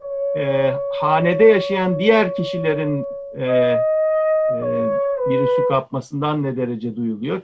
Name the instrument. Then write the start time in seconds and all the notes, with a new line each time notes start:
horn
0.00 C#5
3.46 D#5
4.61 C#5
5.17 B4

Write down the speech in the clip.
e, hanede yaşayan diğer kişilerin e, e, virüsü kapmasından ne derece duyuluyor?